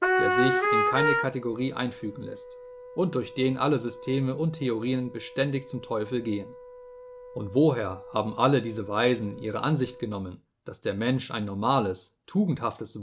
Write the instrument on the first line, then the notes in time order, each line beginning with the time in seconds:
trumpet
0.02 F#4
0.61 G#4
0.95 A#4
1.26 B4